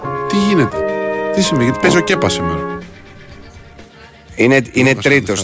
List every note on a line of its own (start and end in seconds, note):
0.00 0.71 C#3
0.00 0.71 F4
0.00 0.71 G#4
0.00 0.70 C#5
0.70 1.42 G3
0.70 2.10 D#4
0.70 1.42 A#4
0.70 1.41 D#5
1.42 2.10 G#3
1.42 2.84 G#4
1.42 2.13 C5
2.10 2.81 F3
2.10 2.81 C#4
2.10 2.84 C#5